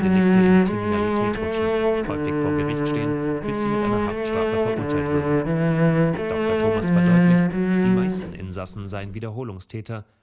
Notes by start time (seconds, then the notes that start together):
0.00 F#3
0.66 G#3
1.35 A3
2.06 D3
3.42 G#3
4.10 A3
4.77 D3
5.45 E3
6.17 A3
6.82 F3
7.51 F#3